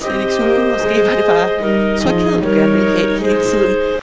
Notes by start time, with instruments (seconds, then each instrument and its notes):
0.00 double bass C4, viola G4, clarinet C5 D#5
0.40 double bass A#3
0.80 double bass G#3, viola G#4
1.59 double bass G3, viola D#4, clarinet A#4
2.02 double bass F3, clarinet G#4
2.40 double bass G3, clarinet A#4 C#5
3.20 double bass G#3, clarinet G#4 C5